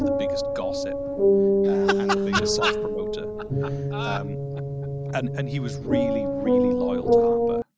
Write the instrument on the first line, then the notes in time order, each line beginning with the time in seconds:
tuba
0.00 C#4
1.18 G3
2.35 G#3
3.50 C#3
5.89 C#4
6.45 B3
7.06 A#3